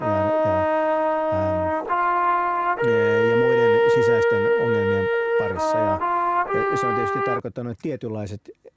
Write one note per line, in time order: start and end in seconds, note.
0.00 1.85 D#4
1.88 2.77 F4
2.77 5.54 A#4
5.55 6.00 D#4
6.00 6.46 F4
6.47 7.39 G4